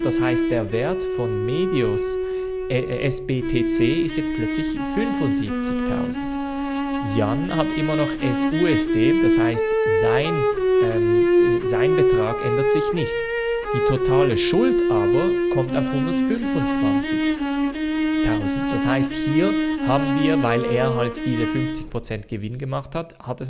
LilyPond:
\new Staff \with { instrumentName = "viola" } { \time 4/4 \tempo 4 = 88 e'4 fis'2.~ | fis'4 e'4 dis'4 cis'4 | b4 cis'2 dis'4 | cis'8 dis'8 e'4 a'4 gis'8 fis'8 |
f'4 fis'4 gis'4 ais'4 | gis'8 fis'8 f'2 c'4 | cis'4 dis'8 cis'8 dis'4 cis'4 | dis'4 cis'4 ais4 dis'4 | }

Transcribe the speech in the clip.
Das heißt, der Wert von Medios SBTC ist jetzt plötzlich 75.000. Jan hat immer noch SUSD, das heißt, sein, ähm, sein Betrag ändert sich nicht. Die totale Schuld aber kommt auf 125.000. Das heißt, hier haben wir, weil er halt diese 50% Gewinn gemacht hat, hat es